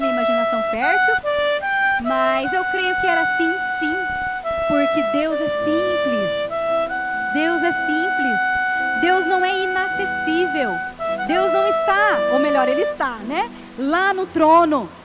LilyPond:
\new Staff \with { instrumentName = "clarinet" } { \time 4/4 \tempo 4 = 148 e''2 fis''4 d''4 | g''4 e''4 fis''2~ | fis''2. e''4~ | e''4 d''2. |
e''4 fis''2.~ | fis''1~ | fis''2. e''8 fis''16 g''16 | e''4. d''2~ d''8 | }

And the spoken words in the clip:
minha imaginação fértil. Mas eu creio que era assim, sim. Porque Deus é simples. Deus é simples. Deus não é inacessível. Deus não está, ou melhor, Ele está, né? Lá no trono.